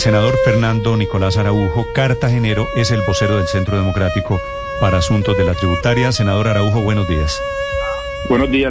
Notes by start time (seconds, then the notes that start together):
0.00 C5
0.65 A#4
2.47 C#5
3.66 D#5
4.31 C#5
5.21 B4
5.53 C#5
5.82 A#4
6.14 D#5
6.75 C#5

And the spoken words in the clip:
senador Fernando Nicolás Araujo, cartagenero, es el vocero del Centro Democrático para asuntos de la tributaria. Senador Araujo, buenos días. Buenos días,